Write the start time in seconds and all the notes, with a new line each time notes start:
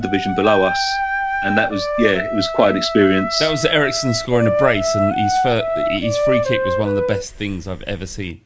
0.00 F#5
0.43 G5
1.70 D5
2.14 E5
4.30 D5
4.73 E5
5.10 F#5
5.56 E5
6.01 D5
6.44 C5
6.84 B4